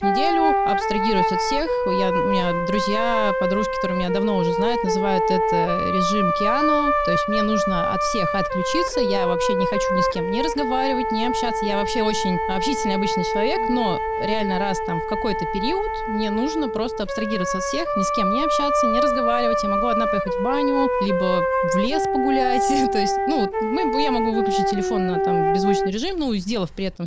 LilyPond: \new Staff \with { instrumentName = "flute" } { \time 4/4 \tempo 4 = 74 g'4 a'4 b'4 c''4~ | c''4 ais'4 a'4 d''4~ | d''2~ d''8 c''8 b'4 | c''8 ais'8 a'2.~ |
a'1~ | a'4 cis''4 d''2~ | d''4 b'4 c''4 g'4~ | g'4 a'4 g'8 fis'8 g'4 | }